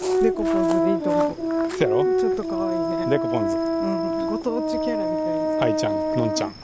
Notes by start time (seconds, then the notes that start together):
0.00 F#4
0.34 E4
0.99 D4
1.38 E4
1.71 F#4
2.39 E4
4.44 D#4